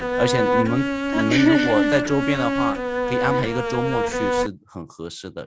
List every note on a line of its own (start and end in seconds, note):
0.00 0.66 B3
0.66 1.35 C#4
1.36 2.05 D4
2.08 2.75 C#4
2.75 3.44 B3
3.44 4.12 A#3
4.12 4.46 B3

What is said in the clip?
而且你们你们如果 在周边的话，可以安排一个周末去，是很合适的。